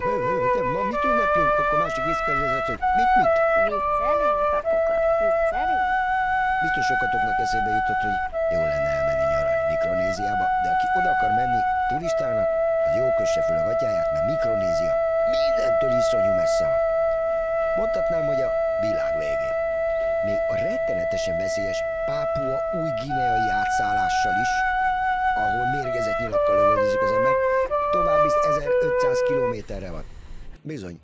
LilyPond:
\new Staff \with { instrumentName = "flute" } { \time 4/4 \tempo 4 = 65 b'4 d''4 e''4 fis''8 e''8 | d''4 e''4 fis''2~ | fis''4 e''2 fis''4~ | fis''4 e''2.~ |
e''1~ | e''1~ | e''4 fis''2. | e''8 d''8 c''4 d''4 b'4 | }